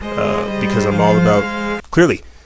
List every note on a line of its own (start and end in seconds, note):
0.01 0.46 G#3
0.01 1.80 G#4
0.01 1.80 C5
0.01 0.91 D#5
0.46 0.91 G3
0.91 1.34 F3
0.91 1.80 F5
1.34 1.79 G#3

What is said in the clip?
uh, because I'm all about clearly